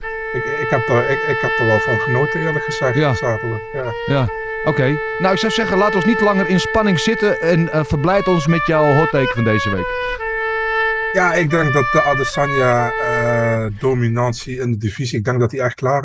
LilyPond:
\new Staff \with { instrumentName = "oboe" } { \time 4/4 \tempo 4 = 141 a'1~ | a'1~ | a'4 ais'4 a'2~ | a'1~ |
a'2. cis''4 | d''8 a'4 b'8 cis''4 b'4 | a'2. d''4~ | d''4 cis''4 a'2 | }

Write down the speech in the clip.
ik, ik, heb er, ik, ik heb er wel van genoten, eerlijk gezegd. Ja. Zaterdag. Ja. Ja, oké. Nou, ik zou zeggen, laat ons niet langer in spanning zitten en eh verblijd ons met jouw hot take van deze week. Ja, ik denk dat de Adesanya-dominantie in de divisie, ik denk dat die echt klaar